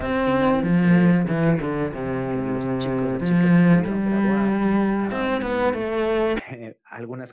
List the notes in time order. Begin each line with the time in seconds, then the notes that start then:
0.00 C4
0.63 F3
1.27 E3
1.60 D3
1.93 C3
3.20 F3
3.84 G3
5.11 C4
5.41 B3
5.73 A3